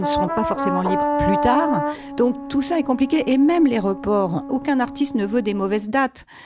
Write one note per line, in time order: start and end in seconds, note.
0.00 0.27 D4
0.27 0.55 E4
0.55 0.83 C#4
0.87 1.95 D4
1.95 5.88 C#4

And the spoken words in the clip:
ne seront pas forcément libres plus tard. Donc tout ça est compliqué et même les reports. Aucun artiste ne veut des mauvaises dates.